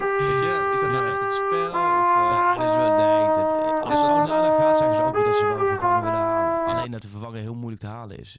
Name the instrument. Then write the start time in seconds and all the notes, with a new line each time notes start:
trombone
0.00 G4
1.73 F4
2.57 D#4
3.88 D4
4.28 D#4
5.13 G#4
5.57 G4
5.81 F4
6.02 E4